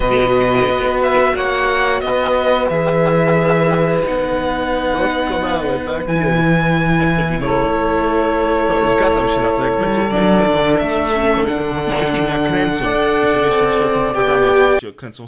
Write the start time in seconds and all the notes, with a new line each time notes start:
0.00 B2 F#4 B4 D#5
0.65 B3
1.02 E5
1.35 A#3 C#5 F#5
2.00 B3 B4 D#5
2.68 E3 G#4 E5
4.03 B3 D#4 F#5
6.06 E3 E4 G#5
7.40 A3 A4 C#5
9.77 G3
10.09 F#3 D4 D5
10.47 D3
10.78 A3 E5
11.13 C#4
11.46 D3 D4 F#5
12.79 D4 A4 D5
13.48 C4
14.13 B3 G4 G5